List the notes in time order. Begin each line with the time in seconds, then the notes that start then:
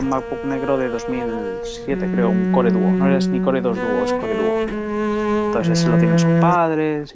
0.02 A#3
1.90 F#3
3.75 B3
4.21 A3
4.70 G#3
5.61 E3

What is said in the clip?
un MacBook negro de 2007, creo, un Core Duo. No es ni Core 2 Duo, es Core Duo. Entonces ese lo tienen sus padres